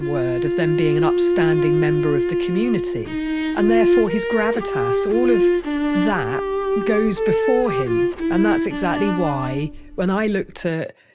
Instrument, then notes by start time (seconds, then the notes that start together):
viola
0.00 F4
3.06 D#4
3.56 F4
4.06 A#4
4.59 G4
5.11 F4
5.64 D4
6.13 G4
7.16 A4
7.66 G4
7.87 F4
8.19 E4
8.69 D4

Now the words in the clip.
word of them being an upstanding member of the community. And therefore, his gravitas, all of that goes before him. And that's exactly why when I looked at